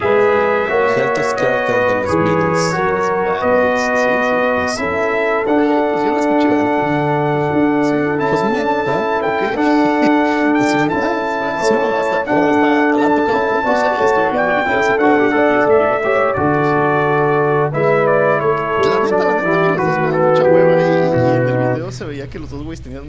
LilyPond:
<<
  \new Staff \with { instrumentName = "trumpet" } { \time 4/4 \tempo 4 = 88 e''2 dis''4 cis''4~ | cis''4 dis''2 e''4 | fis''1 | a''4. g''8 fis''4. g''8 |
a''2 fis''4 a''4~ | a''4 g''4 fis''4 e''4 | d''2 e''8 d''8 cis''4 | d''4 b'8 a'8 g'4 fis'4 | }
  \new Staff \with { instrumentName = "horn" } { \time 4/4 b'4 cis''4. b'4. | ais'4 b'2 a'4~ | a'1~ | a'1~ |
a'4 cis''4 a'2 | d''8 cis''8 d''8 a'4 d''4 cis''8 | a'2 b'4 a'4~ | a'8 g'8 fis'4. e'4 dis'8 | }
  \new Staff \with { instrumentName = "trombone" } { \time 4/4 gis'4 fis'2 gis'4 | fis'2. e'4 | d'1 | e'8 d'8 e'4 d'2 |
e'2 d'4. e'8 | fis'4. e'8 fis'16 g'16 a'4 g'8 | fis'2 e'2 | d'8 e'8 fis'8 b2~ b8 | }
  \new Staff \with { instrumentName = "tuba" } { \time 4/4 gis4 ais4 b4 e4 | fis4 b2 cis'4 | d'2 d4 d'4 | cis'2 d'2 |
cis'4 a4 d'4. cis'8 | b8 a8 b8 cis'8 d'4 a4 | d2 gis4 a8 g8 | fis8 e8 dis4 e4 b,4 | }
>>